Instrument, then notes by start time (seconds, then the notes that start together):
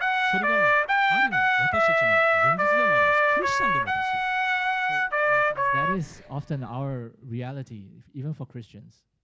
trumpet
0.00 F#5
0.42 D5
0.87 G5
1.31 F#5
1.72 E5
2.57 D5
3.42 C#5
3.86 F#5
5.11 D5
5.56 C#5